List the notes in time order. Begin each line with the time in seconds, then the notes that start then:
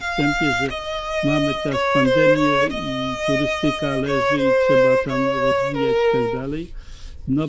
0.00 F5
0.70 D#5
1.72 C#5
2.05 C5
2.35 C#5
2.70 D#5
4.07 C#5
4.38 C5
5.09 C#5
5.73 A#4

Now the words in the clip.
wstępie, że mamy teraz pandemię i turystyka leży i trzeba tam rozwijać i tak dalej. No